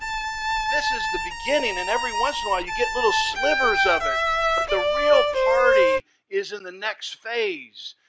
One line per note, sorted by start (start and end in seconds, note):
0.00 1.30 A5
1.30 2.63 A#5
2.67 3.33 A5
3.35 4.00 G5
4.00 4.67 E5
4.68 5.33 D5
5.33 6.00 C5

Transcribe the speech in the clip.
This is the beginning, and every once in a while you get little slivers of it. But the real party is in the next phase.